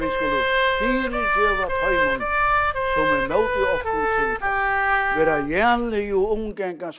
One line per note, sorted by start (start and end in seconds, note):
0.00 1.10 C5
1.11 1.66 D5
1.68 2.19 C5
2.19 2.74 D5
2.74 3.29 C5
3.29 3.84 B4
3.84 4.39 A4
4.40 5.50 G4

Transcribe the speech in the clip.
vi skulle fyrirgjeva tøymon som er møte okkun synda, vera jænlig og umgengans